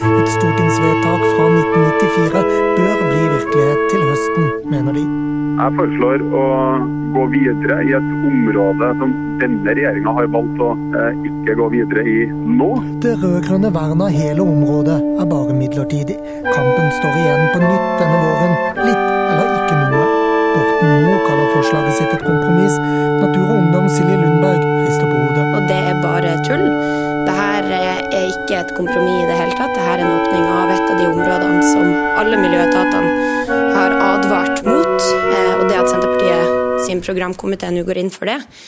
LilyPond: <<
  \new Staff \with { instrumentName = "trumpet" } { \time 4/4 \tempo 4 = 52 cis''4. d''8 e''4 cis''4 | fis''1~ | fis''1~ | fis''2~ fis''16 g''4 a''8.~ |
a''16 g''4 a''4. g''8 fis''8.~ | fis''1~ | fis''4 g''2 fis''4 | gis''4 fis''4 e''4 dis''4 | }
  \new Staff \with { instrumentName = "saxophone" } { \time 4/4 a'2 b'4 a'4~ | a'1~ | a'1~ | a'2~ a'16 b'4 c''8.~ |
c''16 d''2 cis''4 a'8.~ | a'1~ | a'4 b'4 a'2 | b'4 cis''4 b'8 ais'8 b'4 | }
  \new Staff \with { instrumentName = "clarinet" } { \time 4/4 e'1 | d'1~ | d'1~ | d'2.~ d'16 a8.~ |
a16 b4 e'8. d'16 e'4 d'8.~ | d'1~ | d'2 e'4 d'4~ | d'4 cis'4 fis'2 | }
  \new Staff \with { instrumentName = "tuba" } { \time 4/4 a,4 a4 gis4 a4 | d1~ | d1~ | d16 d'2 b4 fis8.~ |
fis16 g4 a2 d8.~ | d2. d'4 | cis'4 b4 cis'4 d'4 | b4 ais4 fis4 b4 | }
>>